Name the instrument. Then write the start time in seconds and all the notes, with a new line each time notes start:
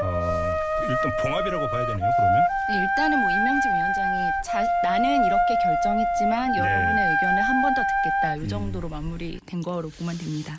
flute
0.00 D#5
1.99 F5
2.48 G5
4.46 F5
6.42 G5